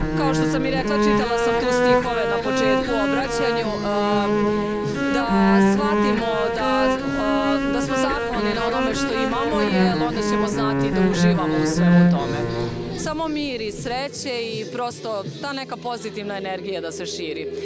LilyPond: \new Staff \with { instrumentName = "cello" } { \time 4/4 \tempo 4 = 148 dis2 gis4 ais4 | b4 ais4 c'4 cis'4 | ais4 gis2.~ | gis16 cis'8. g4~ g16 gis4 ais8.~ |
ais16 c'4 cis'2~ cis'16 c'8 | ais8 gis8 ais8 c'8 cis'8 c'8 ais8 gis8 | fis8 dis8 gis4 cis4 fis8 f8 | dis4 f4 ais,2 | }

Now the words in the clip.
kao što sam i rekla, čitala sam tu stihove na početku u obraćanju, da shvatimo da, da smo zahvalni na onome što imamo, jer onda ćemo znati da uživamo u svemu tome. Samo mir i sreće i prosto ta neka pozitivna energija da se širi.